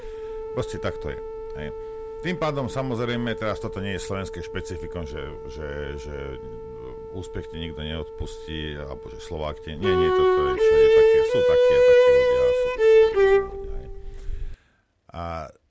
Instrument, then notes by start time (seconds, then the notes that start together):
violin
0.00 A4
9.82 F#4
10.58 A4
11.28 B4
12.76 A4
13.14 G4